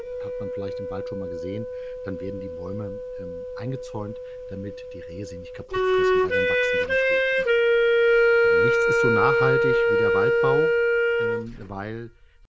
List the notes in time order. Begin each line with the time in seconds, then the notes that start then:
0.00 B4
5.71 F#4
6.29 B4
6.88 C5
7.45 A#4